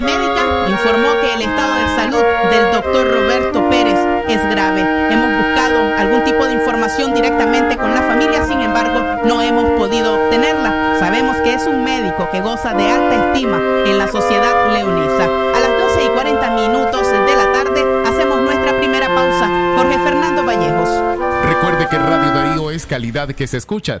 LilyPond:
<<
  \new Staff \with { instrumentName = "flute" } { \time 4/4 \tempo 4 = 85 f''4 g''4 gis''4 f''4 | dis''4 f''4 g''2~ | g''2 f''4 dis''4 | f''2 g''2~ |
g''2 f''4 dis''4 | f''4 e''2 f''4 | g''4 e''2 a''4~ | a''4 f''4 g''2 | }
  \new Staff \with { instrumentName = "oboe" } { \time 4/4 cis''2 c''4 cis''4 | c''4 ais'2.~ | ais'2~ ais'8 gis'8 g'4 | c''4 ais'2.~ |
ais'2 b'4 c''4 | d''4 c''2. | d''4 c''2.~ | c''2 d''4 e''4 | }
  \new Staff \with { instrumentName = "clarinet" } { \time 4/4 gis'4 ais'4 dis'4 ais'4 | g'4 f'4 dis'2~ | dis'2 d'4 dis'4~ | dis'4 d'4 dis'2~ |
dis'2 f'4 g'4 | gis'4 g'2 a'4 | g'2. f'4~ | f'2. e'4 | }
  \new Staff \with { instrumentName = "bassoon" } { \time 4/4 cis'8 c'8 ais4 gis4 ais4 | c'4 d'4 dis'2 | dis2 ais4 c'8 ais8 | gis4 ais4 dis2~ |
dis4 dis'4 d'4 c'4 | b4 c'4 ais4 a4 | b4 c'4 c4 f4~ | f4 a4 b4 cis'4 | }
>>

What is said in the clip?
médica informó que el estado de salud del doctor Roberto Pérez es grave. Hemos buscado algún tipo de información directamente con la familia, sin embargo, no hemos podido obtenerla. Sabemos que es un médico que goza de alta estima en la sociedad leonesa. A las 12 y 40 minutos de la tarde hacemos nuestra primera pausa. Jorge Fernando Vallejos. Recuerde que Radio Darío es calidad que se escucha.